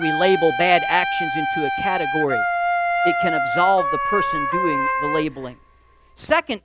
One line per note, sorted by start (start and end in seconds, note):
0.00 2.25 G5
2.28 3.77 F5
3.77 4.51 C#5
4.51 5.26 C5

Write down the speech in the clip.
we label bad actions into a category, it can absolve the person doing the labeling. Second